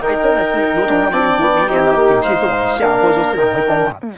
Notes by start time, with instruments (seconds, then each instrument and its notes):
0.00 bassoon D#3, trombone D#4, viola A#4, clarinet G5
0.55 bassoon D#4
0.86 bassoon D4
1.11 bassoon C4, trombone D4, viola D5
1.40 bassoon B3
1.66 bassoon C4, trombone D#4, viola G4
1.94 bassoon A#3
2.22 bassoon G#3, viola C5, clarinet F5
2.79 bassoon A#3, trombone D4, viola A#4
3.34 bassoon D#3, trombone D#4, clarinet G5
3.66 trombone D4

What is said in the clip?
哎，真的是如同他们预估，明年呢，景气是往下，或者说市场会崩盘，